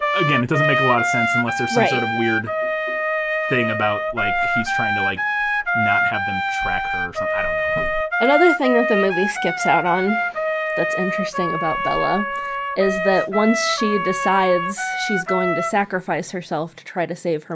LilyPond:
\new Staff \with { instrumentName = "trumpet" } { \time 4/4 \tempo 4 = 122 d''4 dis''4 f''4 g''4~ | g''4 dis''2.~ | dis''8 f''4 g''4 gis''4 f''8~ | f''8 g''2 dis''4.~ |
dis''8 f''4 dis''4 gis''8 fis''8 f''8 | fis''8 f''8 dis''2 cis''4~ | cis''2 dis''4 e''4 | cis''2 fis''4 e''4 | }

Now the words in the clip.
Again, it doesn't make a lot of sense unless there's some Right. sort of weird thing about like he's trying to like not have them track her or something. I don't know. Another thing that the movie skips out on that's interesting about Bella is that once she decides she's going to sacrifice herself to try to save her